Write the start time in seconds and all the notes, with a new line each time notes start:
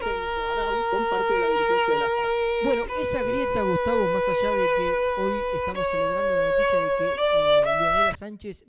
0.00 A#4
2.88 B4
5.74 C#5
7.17 D5
7.65 E5